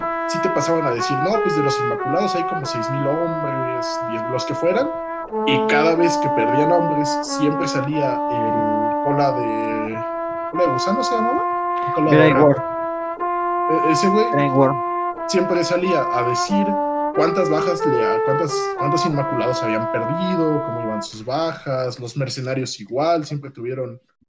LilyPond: \new Staff \with { instrumentName = "trombone" } { \time 4/4 \tempo 4 = 91 e'4. fis'8 gis'4 fis'4 | e'1 | a4 d'2 cis'4 | d'2. e'4 |
f'2. e'4 | f'2. e'4 | f'4 d'4 g'4 a'4 | g'8 f'8 e'2. | }